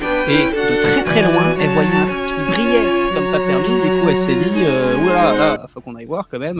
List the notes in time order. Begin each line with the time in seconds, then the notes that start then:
0.00 B3 D4 B4 G5
0.26 C#4 E4
0.51 D4 F#4 A4
0.57 F#5
1.05 E3 D5 G#5
1.55 F#3 C#5 A5
2.08 C#4 G#5
2.63 F4
3.10 F#3 F#4 A#5
4.26 F4
4.51 G#3 D#4 G#5
4.80 C#4
5.03 D#4 C5
5.32 F#5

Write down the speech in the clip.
Et de très très loin, elle voyait un truc qui brillait comme pas permis. Du coup, elle s'est dit, euh, oulala, là, faut qu'on aille voir quand même.